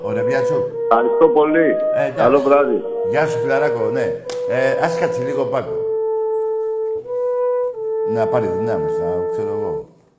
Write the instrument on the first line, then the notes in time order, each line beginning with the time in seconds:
horn
0.00 B4
0.70 A#4
1.41 D#5
2.12 C#5
2.50 G#4
2.80 A#4
4.23 B4
5.64 A4
7.04 B4
7.73 A4